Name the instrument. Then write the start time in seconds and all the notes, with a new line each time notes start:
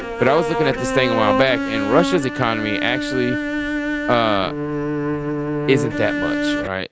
cello
0.00 A#3
0.74 C4
1.47 C#4
2.20 D4
4.44 D3
5.91 D4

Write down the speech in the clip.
But I was looking at this thing a while back, and Russia's economy actually uh, isn't that much, right?